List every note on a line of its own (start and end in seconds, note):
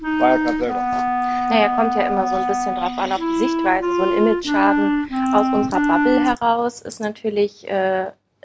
0.00 0.63 D#4
0.66 3.17 B3
3.17 3.79 E4
3.79 4.42 F4
4.44 5.07 D4
5.08 5.71 C4
5.71 6.34 D4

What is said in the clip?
Wirecard selber. Naja, kommt ja immer so ein bisschen drauf an, auf die Sichtweise. So ein Image-Schaden aus unserer Bubble heraus ist natürlich äh,